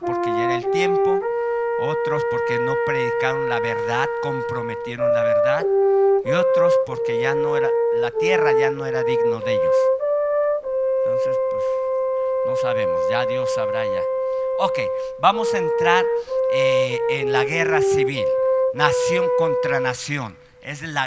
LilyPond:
\new Staff \with { instrumentName = "horn" } { \time 4/4 \tempo 4 = 96 f'4 g'4 ais'2~ | ais'1 | d''4 g'4 c''4 ais'4~ | ais'4 a'4 ais'4 c''4 |
d''4 c''2.~ | c''1~ | c''8 ais'4. c''4 ais'8 gis'8 | g'4 c''4 b'2 | }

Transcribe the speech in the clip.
porque ya era el tiempo, otros porque no predicaron la verdad, comprometieron la verdad, y otros porque ya no era, la tierra ya no era digno de ellos. Entonces, pues no sabemos, ya Dios sabrá ya. Ok, vamos a entrar eh, en la guerra civil, nación contra nación. Es la